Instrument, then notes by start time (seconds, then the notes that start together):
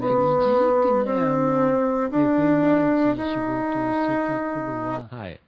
bassoon
0.00 B3
1.05 C4
2.10 D4
3.17 D#4